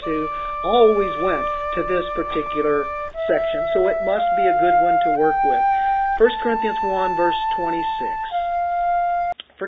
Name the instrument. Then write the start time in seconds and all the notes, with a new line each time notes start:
flute
0.00 D5
3.13 E5
4.15 F5
5.16 G5
6.24 A5
8.30 F5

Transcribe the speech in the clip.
to always went to this particular section. So it must be a good one to work with. 1 Corinthians 1 verse 26. For